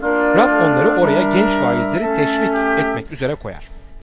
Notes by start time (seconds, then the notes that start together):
0.00 A#3 D4 F4 D5
0.49 A3
0.99 G3 A#4 E5
2.00 A3 C#4 A4
2.52 G4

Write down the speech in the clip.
Rab onları oraya genç vaizleri teşvik etmek üzere koyar.